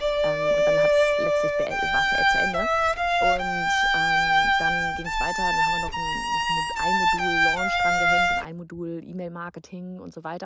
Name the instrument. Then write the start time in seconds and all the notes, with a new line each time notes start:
violin
0.00 D5
1.69 G5
2.53 E5
2.96 F5
3.38 G5
5.04 A5
5.92 A#5
6.76 A5
7.18 G5
7.56 F5